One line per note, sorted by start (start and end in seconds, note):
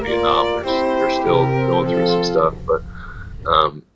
0.00 0.62 A#3
0.00 0.61 F4
0.00 0.61 A#4
0.00 0.63 D5
0.61 1.24 C4
0.61 1.52 E4
0.61 1.83 G4
0.61 1.24 C5
1.25 1.84 C3
1.25 1.85 A#4
1.53 2.44 C4
1.84 2.44 F3
1.84 2.45 F4
1.84 2.46 A4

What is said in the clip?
Vietnam. There's they're still going through some stuff, but um,